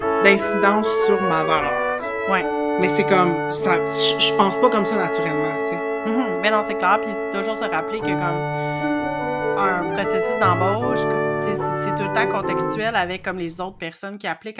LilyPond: <<
  \new Staff \with { instrumentName = "trumpet" } { \time 4/4 \tempo 4 = 150 a'4 b'4 cis''2 | d''4 e''4 fis''2~ | fis''4 e''2.~ | e''1~ |
e''1 | fis''1 | e''8 fis''16 g''16 e''2 d''4~ | d''4 a'4 b'4 a'4 | }
  \new Staff \with { instrumentName = "horn" } { \time 4/4 e'2 a'4 cis''4 | b'4 a'2.~ | a'1~ | a'1~ |
a'1~ | a'2. b'4~ | b'8 g'8 a'4. g'8 fis'4~ | fis'2 g'4 fis'4 | }
  \new Staff \with { instrumentName = "trombone" } { \time 4/4 cis'4 e'4. fis'4 g'8 | fis'4 e'4 d'2~ | d'4 cis'2.~ | cis'1~ |
cis'1 | d'1~ | d'4. b8 cis'4 a4~ | a4 d'2 c'4 | }
  \new Staff \with { instrumentName = "tuba" } { \time 4/4 a4 gis4 a4 ais4 | b4 cis'4 d'4 d4~ | d4 a2.~ | a1~ |
a1 | d2 d'8 cis'8 b8 a8 | g8 e8 a4 a,4 d4~ | d2 g8 fis8 e8 dis8 | }
>>